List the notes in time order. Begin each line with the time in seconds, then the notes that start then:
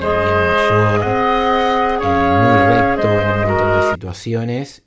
0.00 G#3 G#4 C5 D#5
1.00 C4 D#5 F#5
1.99 C#4 C#5 F5
2.96 G#3 C5 D#5
3.43 F#4 A#4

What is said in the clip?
el, bien mayor, eh, muy recto en un montón de situaciones,